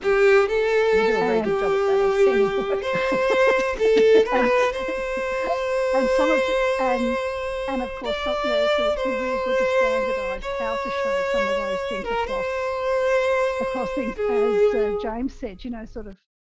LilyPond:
\new Staff \with { instrumentName = "violin" } { \time 4/4 \tempo 4 = 127 g'4 a'2 g'4~ | g'2 c''2 | a'4 b'4 c''2~ | c''1~ |
c''4 d''2 c''4~ | c''2 cis''2~ | cis''4. ais'8 c''2~ | c''2 gis'2 | }